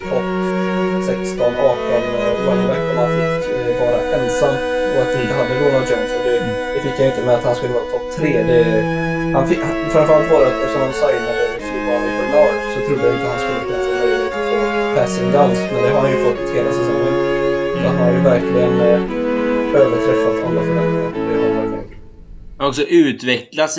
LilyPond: <<
  \new Staff \with { instrumentName = "violin" } { \time 4/4 \tempo 4 = 88 cis''2 dis''2 | e''4 fis''2.~ | fis''1 | gis''2 e''2 |
fis''4 gis''2 f''4 | fis''4 f''4 dis''2 | cis''2. a'4 | b'4 cis''4 b'4 a'4 | }
  \new Staff \with { instrumentName = "violin" } { \time 4/4 ais'2 b'2~ | b'1~ | b'1~ | b'2 cis''2~ |
cis''4 c''2 cis''4~ | cis''2. c''4 | gis'2. fis'4 | e'1 | }
  \new Staff \with { instrumentName = "viola" } { \time 4/4 fis'2. gis'4~ | gis'4 dis'2.~ | dis'1 | e'1 |
a'4 dis'4 gis'2 | fis'4 gis'4 ais'4 gis'8 fis'8 | f'2 cis'2 | b4 a4 gis4 cis'4 | }
  \new Staff \with { instrumentName = "cello" } { \time 4/4 fis2 b8 a8 gis8 fis8 | e4 b2.~ | b1 | e2 a2~ |
a4 gis2 cis'8 c'8 | ais4 gis4 fis4 gis4 | cis2 f4 fis4 | gis4 a4 e4 a,4 | }
>>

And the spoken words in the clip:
topp 16-18 eh, running back om han fick eh, vara ensam och att vi inte Mm. hade Ronald Jones. Och det, Mm. det fick jag inte med att han skulle vara topp 3. Det, han fick, han, framförallt var det att eftersom de signade Giovanni Bernard så trodde jag inte han skulle kunna få möjlighet att få passing downs. Men det har han ju fått hela säsongen. Så Mm. han har ju verkligen eh, överträffat alla förväntningar. Det har han verkligen gjort. Han har också utvecklats